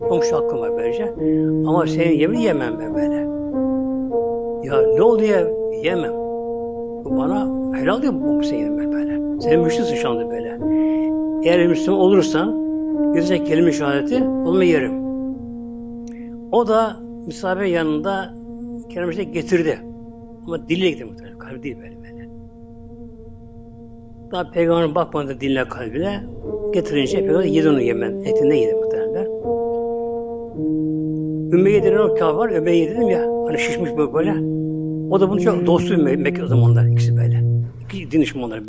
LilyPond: \new Staff \with { instrumentName = "tuba" } { \time 4/4 \tempo 4 = 51 ais4 dis4 dis'8 d'8 c'8 ais8 | a4 ais4 c'4 d'4 | ais4 dis'2 d'4 | c'4 ais2.~ |
ais1~ | ais2~ ais8 gis8 g4 | a4 ais4 dis4 a4 | ais4 dis4 f4 ais,4 | }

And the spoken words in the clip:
Komşu hakkım var böylece. Ama senin yemeğini yemem ben böyle. Ya ne oldu ya? Yemem. Bu bana helal değil bu senin böyle. Sen müşriksin şu anda böyle. Eğer Müslüman olursan, gelirsen kelime şehadeti, onu yerim. O da misafir yanında kelimesini getirdi. Ama dille getirdi muhtemelen. Kalbi değil böyle böyle. Daha peygamber bakmadı diline kalbine. Getirince peygamber yedi onu yemen. Etinde yedi muhtemelen. Ümmeye denen o kâr var. Ümmeye dedim ya. Hani şişmiş böyle. O da bunu çok dostu Mekke o zamanlar. ikisi böyle. İki din düşmanları